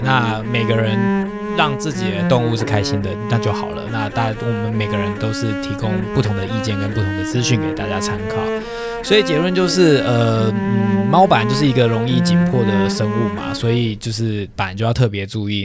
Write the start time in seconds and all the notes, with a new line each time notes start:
0.00 G#2
0.44 G#3
0.84 G3
1.26 G#3
1.94 F#3
2.15 F3
2.35 D#3
2.63 C#3
3.01 G#3
3.89 C#4
4.11 C4
4.33 A#3
4.73 G#3
5.16 C#4
5.83 F#3
6.03 G#3
6.27 A#3
6.48 C4
6.69 C#4
6.92 D#4
7.34 D#3
7.77 G#3
8.19 A3
8.61 A#3
9.05 C4
9.48 C#4
10.36 G3
11.23 G#3
11.65 A#3
12.10 F3
12.52 G3
12.94 G#3
13.38 C#4
13.61 A#3